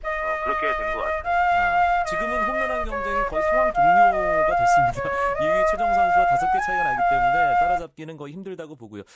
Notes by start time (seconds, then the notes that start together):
0.03 D#5
1.23 F5
2.04 D#5
2.90 C#5
3.31 D#5
3.74 F5
4.12 D#5
4.50 F5
4.95 C#5
5.34 D#5
5.76 F5
6.37 F#5
6.58 G#5
6.97 F5